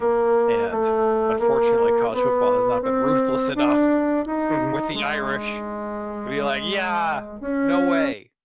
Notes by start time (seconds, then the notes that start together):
0.00 A#3
0.70 A3
1.39 A#3
2.13 B3
2.82 C4
3.55 D4
4.25 D#4
4.94 G#3
7.40 C#4